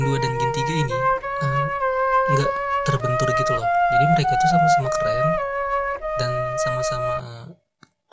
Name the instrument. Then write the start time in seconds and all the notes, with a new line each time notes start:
flute
0.00 A#4
0.89 C5
1.22 C#5
1.80 C5
2.38 C#5
2.99 D#5
3.60 F5
4.21 F#5
4.51 F5
4.82 D#5
5.37 C#5
6.00 D#5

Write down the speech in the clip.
2 dan Gen 3 ini nggak uh, terbentur gitu loh. Jadi mereka tuh sama-sama keren dan sama-sama